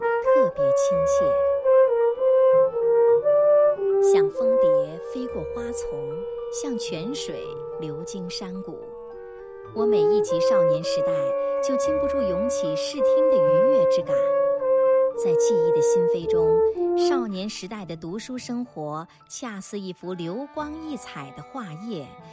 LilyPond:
\new Staff \with { instrumentName = "horn" } { \time 4/4 \tempo 4 = 111 ais'8 c''8 cis''2 c''8 ais'8 | c''4 ais'4 d''4 g'4 | c''4 ais'2.~ | ais'1~ |
ais'2 gis'4 c''4 | cis''1 | c''2 cis''4 c''4 | ais'2 a'4 f'4 | }